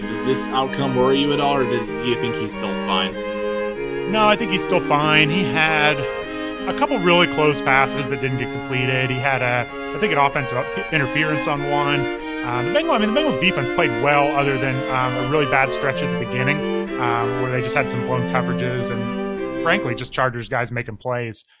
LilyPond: <<
  \new Staff \with { instrumentName = "violin" } { \time 4/4 \tempo 4 = 96 gis'4 dis''4 b'4 ais'4 | cis''4 c''4 ais'2 | gis'4 dis''2 f''4 | dis''4 f''2.~ |
f''8 g''4 gis''4 f''4 g''8 | f''8 dis''4 f''4 g''4 f''8~ | f''8 dis''4 d''4. e''4~ | e''4 d''2 c''4 | }
  \new Staff \with { instrumentName = "violin" } { \time 4/4 dis'4 ais'4. gis'8 g'4 | ais'4 gis'2 g'4 | dis'4 c''4 gis'2~ | gis'2.~ gis'8 cis''8~ |
cis''4. c''4 ais'4.~ | ais'8 c''4. ais'4 dis''8 c''8 | d''4 c''4 b'8 a'8 g'4 | a'2 g'2 | }
  \new Staff \with { instrumentName = "viola" } { \time 4/4 b4 dis'2.~ | dis'2 f'4 dis'8 cis'8 | c'4 gis'4 dis'8 c'8 cis'4~ | cis'8 c'8 cis'2~ cis'8 gis'8~ |
gis'8 ais'4 dis'4 f'4 dis'8 | f'8 g'4 f'4 dis'4. | d'8 g'8 fis'16 g'16 a'8 g'8 f'8 e'8 d'8 | c'2 b4 e'4 | }
  \new Staff \with { instrumentName = "cello" } { \time 4/4 gis4 g4 gis4 dis4 | g4 gis4 cis4 dis4 | gis,4 gis8 ais8 c'8 gis8 cis'4 | gis4 cis2~ cis8 cis'8 |
c'8 ais4 c'4 d'4 dis'8 | d'8 c'4 d'4 dis'8 c'8 a8 | b8 c'8 a8 f8 g4 c'8 b8 | a8 g8 f4 g4 c4 | }
>>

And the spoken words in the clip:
Does this outcome worry you at all, or does, do you think he's still fine? No, I think he's still fine. He had a couple really close passes that didn't get completed. He had a, I think, an offensive interference on one. Uh, the Bengals, I mean, the Bengals defense played well, other than um, a really bad stretch at the beginning um, where they just had some blown coverages and frankly, just Chargers guys making plays.